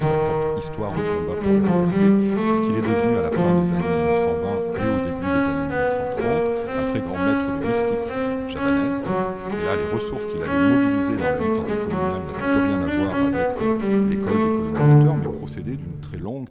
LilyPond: \new Staff \with { instrumentName = "double bass" } { \time 4/4 \tempo 4 = 126 dis2 gis4 g8 f8 | g4 a4 ais4 f4 | ais2 c'4 cis'4 | b4 ais4 c'4 cis'4 |
ais4 c'4 cis'4 fis4 | gis2 cis'4. b8 | a8 gis8 fis4 cis'4 d'8 cis'8 | b8 a8 g4 a4 d4 | }